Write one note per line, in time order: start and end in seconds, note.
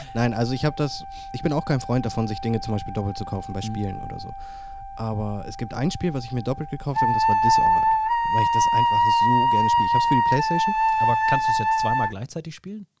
0.00 6.92 G5
6.93 8.08 A5
8.08 10.37 A#5
10.37 12.10 A5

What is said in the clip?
Nein, also ich habe das, ich bin auch kein Freund davon, sich Dinge zum Beispiel doppelt zu kaufen bei Spielen oder so. Aber es gibt ein Spiel, was ich mir doppelt gekauft habe und das war Dishonored. Weil ich das einfach so gerne spiele. Ich habe es für die Playstation. Aber kannst du es jetzt zweimal gleichzeitig spielen?